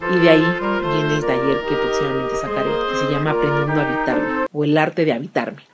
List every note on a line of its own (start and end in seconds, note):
0.00 0.59 F3
0.00 1.64 F4
0.00 0.61 A4
0.00 1.21 C5
0.59 0.80 G3
0.59 0.82 A#4
0.82 1.20 A3
0.82 1.22 C5
1.20 1.60 A#3
1.20 2.44 A#4
1.20 1.62 D5
1.60 2.41 D#3
1.60 2.44 G4
1.60 3.27 D#5
2.44 2.65 G#3
2.44 3.25 G#4
2.44 3.27 C5
2.65 2.85 A#3
2.87 3.23 C4
3.23 3.64 A#3
3.23 3.66 F4
3.23 3.66 A#4
3.23 3.67 D5
3.66 4.07 D#4
3.66 4.47 D#4
3.66 4.07 G4
3.66 4.08 A#4
4.09 4.26 D4
4.09 4.47 A4
4.09 4.47 C5
4.26 4.47 C4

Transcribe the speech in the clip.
Y de ahí viene el taller que próximamente sacaré, que se llama Aprendiendo a habitarme o el arte de habitarme.